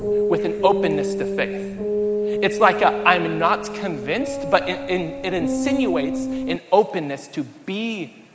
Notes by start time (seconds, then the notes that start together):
0.00 G#3
0.58 G3
1.77 G#3
4.18 C#4
5.39 C4